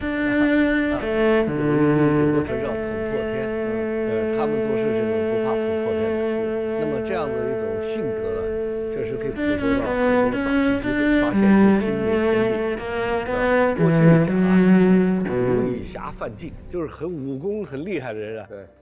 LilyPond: \new Staff \with { instrumentName = "cello" } { \time 4/4 \tempo 4 = 122 d'2 a4 d4~ | d4 a2.~ | a1~ | a1~ |
a2. d'8 cis'8 | b4 cis'4 d'4 g4 | a2 ais4 b4 | e4 fis2 b,4 | }